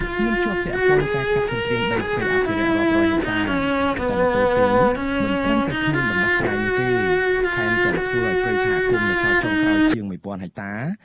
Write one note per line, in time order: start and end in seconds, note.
0.00 0.73 F4
0.73 0.98 F#4
1.00 1.47 G#4
1.47 1.97 A#4
2.00 2.21 G#4
2.21 2.45 F#4
2.45 3.19 E4
3.24 3.47 D#4
3.47 3.96 C#4
3.97 4.95 B3
4.95 5.69 C#4
5.70 5.94 D#4
5.94 6.43 F4
6.47 7.44 F#4
7.44 7.93 F4
7.97 8.93 F#4
8.93 9.42 F4
9.42 9.92 D#4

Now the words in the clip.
មានជាប់ពាក់ព័ន្ធការកាប់ទន្ទ្រានដីព្រៃអភិរក្សរាប់រយហិកតាតែមកទល់ពេលនេះមិនត្រឹមតែគ្មានដំណោះស្រាយនោះទេ ថែមទាំងធ្វើឲ្យព្រៃសហគមន៍នៅសល់ចុងក្រោយជាង1000ហិកតា